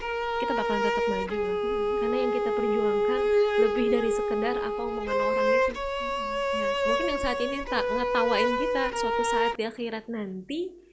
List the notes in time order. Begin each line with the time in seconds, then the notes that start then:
0.00 A#4
1.29 G#4
5.07 C5
5.74 C#5
7.67 B4
8.91 A#4